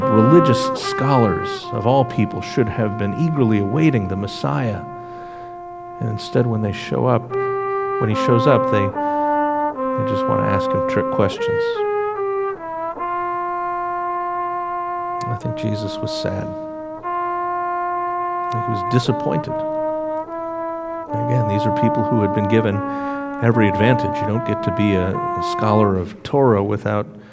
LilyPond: \new Staff \with { instrumentName = "trombone" } { \time 4/4 \tempo 4 = 74 c'4 g'4 f'2~ | f'1~ | f'4 g'4 c'4 d'4 | c'2 ais'8 gis'8 g'8 e'8 |
f'2. dis'4~ | dis'4 f'2~ f'8 d'8 | dis'4 e'4 d'2 | cis'4 d'4 e'4 f'4 | }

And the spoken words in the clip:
religious scholars of all people should have been eagerly awaiting the Messiah. And instead, when they show up, when he shows up, they, they just want to ask him trick questions. I think Jesus was sad. He was disappointed. Again, these are people who had been given every advantage. You don't get to be a, a scholar of Torah without